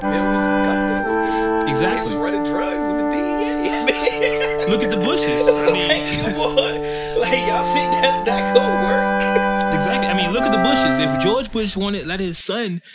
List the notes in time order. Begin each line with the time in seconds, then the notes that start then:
0.00 G3 D4 B4 G5
1.01 A3 E4 A4
2.05 D4 F#5
4.11 D3
7.22 F3 A5
8.25 G3 B4 G5
10.32 C3 C4 G4 E5